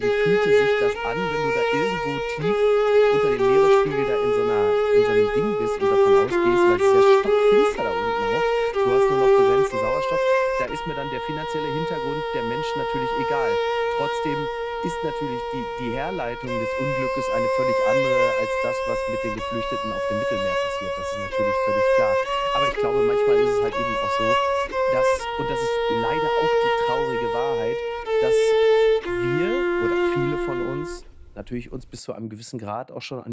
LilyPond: \new Staff \with { instrumentName = "violin" } { \time 4/4 \tempo 4 = 62 gis'4 ais'4. gis'4 g'8 | gis'2 g'8 f'8 g'8 gis'8 | ais'4 g'4 c''4 ais'4~ | ais'1~ |
ais'4 c''2. | cis''2 c''4 cis''8 gis'8~ | gis'8 cis''4 c''8 ais'2~ | ais'4 a'4 f'2 | }